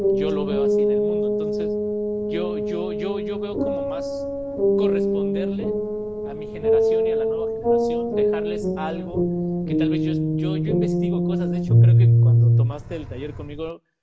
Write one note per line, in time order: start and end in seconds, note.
0.00 0.48 G3
0.48 3.53 G#3
3.57 4.57 C#4
4.57 5.59 G3
5.62 6.62 G#3
6.62 7.63 A3
7.63 8.11 A#3
8.11 8.62 G#3
8.62 9.12 F#3
9.15 9.66 F3
9.66 10.67 D#3
10.70 11.68 F3
11.68 12.70 A#2